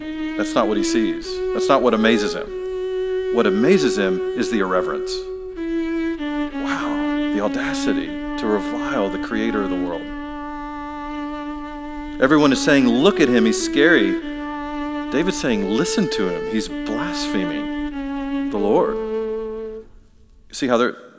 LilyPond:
\new Staff \with { instrumentName = "viola" } { \time 4/4 \tempo 4 = 97 dis'4 e'4 fis'4 gis'4 | fis'1~ | fis'4 e'4 d'8 cis'8 d'4 | cis'4 d'2 cis'4 |
d'1 | cis'4 fis'4 e'4 d'4~ | d'4 a'2 d'4~ | d'4 cis'4 a2 | }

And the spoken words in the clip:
that's not what he sees. That's not what amazes him. What amazes him is the irreverence. Wow, the audacity to revile the creator of the world. Everyone is saying, Look at him, he's scary. David's saying, Listen to him, he's blaspheming the Lord. You see how they're